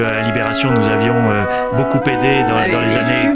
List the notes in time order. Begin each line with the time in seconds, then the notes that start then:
0.00 C#4 G#4 E5
0.67 A#3 F#4
1.34 B3 D#5
1.69 C#4 E5
1.99 B2 D#4 B4 F#5
2.32 A4
2.65 C#4 E4 G#4 E5
3.00 D#4